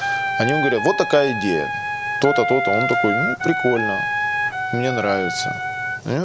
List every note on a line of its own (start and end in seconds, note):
0.00 0.75 G5
0.75 2.24 G#5
2.24 3.36 F5
3.39 3.76 F#5
3.76 4.51 G#5
4.51 6.01 F#5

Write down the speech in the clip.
Они ему говорят, вот такая идея, то-то, то-то. Он такой, ну, прикольно, мне нравится. Они